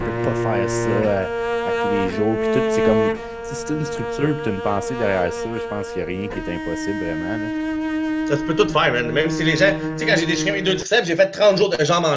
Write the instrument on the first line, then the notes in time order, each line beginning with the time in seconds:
cello
0.00 A#2
1.04 A#3
2.11 A3
3.15 A#3
6.33 D#4
8.69 D#3